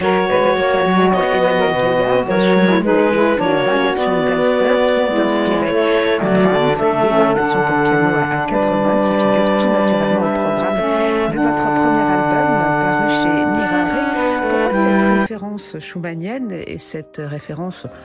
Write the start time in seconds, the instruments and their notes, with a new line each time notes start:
0.00 cello F#3, saxophone F#4 A#4, clarinet C#5
0.29 cello G#3, saxophone B4
0.56 cello A#3, saxophone C#5
0.85 cello F#3
1.12 cello B3, clarinet D#5
1.39 saxophone B4
1.57 saxophone A#4
1.68 cello B2, saxophone B4
2.26 cello F#3, saxophone A#4, clarinet C#5
2.67 saxophone E4
2.81 cello G#3, saxophone D#4 G#4, clarinet B4
3.14 saxophone E4
3.36 cello A#3, saxophone D4 F#4, clarinet C#5
3.67 saxophone C#4
3.95 saxophone B3, cello B3, clarinet D5
5.08 cello G#3, saxophone E4
5.63 saxophone A3, cello A3, clarinet C#5
6.20 cello F#3, saxophone F#4, clarinet D5
6.50 cello D3, saxophone D4
6.77 cello A3, saxophone A4, clarinet E5
7.07 saxophone C#4
7.34 cello D3, saxophone D4, clarinet F#5
8.49 cello G3, saxophone B4, clarinet D5
10.20 clarinet E5
10.75 cello A3, saxophone C#4 A4
11.30 cello D3, saxophone D4, clarinet F#5
13.58 cello D4
13.88 cello C#4
14.13 cello B3, saxophone B4
14.42 cello A3
14.70 cello G3, saxophone E4, clarinet G5